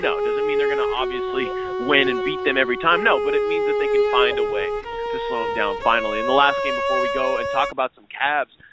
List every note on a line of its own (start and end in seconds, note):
0.00 0.97 G#4
0.98 2.89 F#4
2.89 4.83 G#4
4.83 5.80 A#4
5.80 7.72 C#5